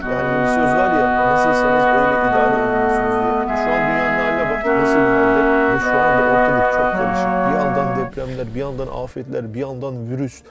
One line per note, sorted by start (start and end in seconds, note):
0.00 1.16 B2
0.00 4.62 B3
0.00 3.46 F#4
0.00 3.45 D#5
1.16 2.30 B3
2.30 3.45 A3
3.45 4.62 G#3
3.45 4.64 G#4
3.45 5.76 E5
4.62 5.78 A#3
4.62 5.77 C#4
4.62 8.11 F#4
5.77 6.92 B3
5.77 6.91 B3
5.77 6.96 D#5
6.91 8.07 F#3
6.91 8.10 A#3
6.91 8.11 C#5